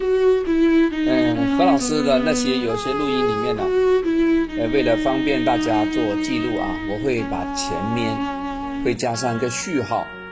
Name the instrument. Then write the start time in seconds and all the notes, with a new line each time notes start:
viola
0.00 F#4
0.46 E4
0.91 D#4
1.35 C#4
1.79 B3
2.68 G#4
3.58 F#4
4.03 E4
4.48 D#4
7.16 C#4